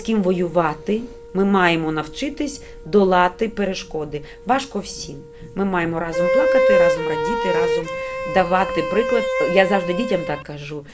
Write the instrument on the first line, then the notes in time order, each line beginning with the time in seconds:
violin
0.00 A#4
6.11 C5
6.96 A#4
7.83 C5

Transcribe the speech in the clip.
ким воювати. Ми маємо навчитись долати перешкоди. Важко всім. Ми маємо разом плакати, разом радіти, разом давати приклад. Я завжди дітям так кажу: